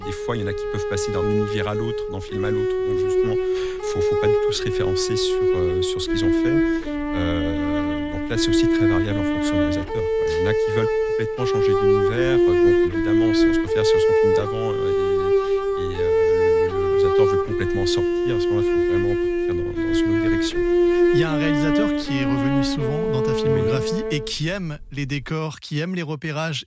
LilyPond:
\new Staff \with { instrumentName = "viola" } { \time 4/4 \tempo 4 = 79 gis'2. fis'4~ | fis'4 gis'4 fis'2 | e'4 d'2 e'4 | d'4 a'2 g'4 |
f'4 e'4 a'4 g'4~ | g'4 a'4 g'4 f'4~ | f'2 e'4 f'4 | d'4 cis'4 a2 | }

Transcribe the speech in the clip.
Des fois, il y en a qui peuvent passer d'un univers à l'autre, d'un film à l'autre. Donc justement, faut faut pas du tout se référencer sur euh, sur ce qu'ils ont fait. Euh, donc là, c'est aussi très variable en fonction des réalisateurs. Quoi. Il y en a qui veulent complètement changer d'univers. Donc évidemment, si on se réfère sur son film d'avant et, et euh, le, le, le, réalisateur veut complètement sortir, à ce moment-là, il faut vraiment partir dans, dans, une autre direction. Il y a un réalisateur qui est revenu souvent dans ta filmographie oui. et qui aime les décors, qui aime les repérages.